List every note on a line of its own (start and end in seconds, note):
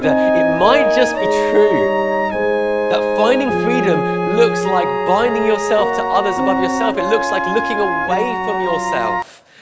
0.00 0.58 C4
0.00 3.46 D#4
0.00 1.14 D#5
0.00 1.16 G#5
0.62 1.18 A#3
1.14 1.74 G#3
1.14 2.29 C#5
1.14 2.31 A#5
1.74 2.32 G3
2.31 3.48 G#3
2.31 3.46 C5
2.31 4.62 G#5
3.46 4.62 F3
3.46 5.77 G#4
3.46 9.22 C#5
4.62 5.19 F#3
4.62 6.94 A#5
5.22 5.77 G#3
5.77 6.35 A#3
5.77 6.92 F#4
6.36 6.92 C4
6.92 8.06 C#4
6.92 8.08 F4
6.92 8.10 G#5
8.06 9.22 F#3
8.06 8.65 F#4
8.06 9.22 A#5
8.65 9.22 F4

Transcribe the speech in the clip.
that it might just be true that finding freedom looks like binding yourself to others above yourself. It looks like looking away from yourself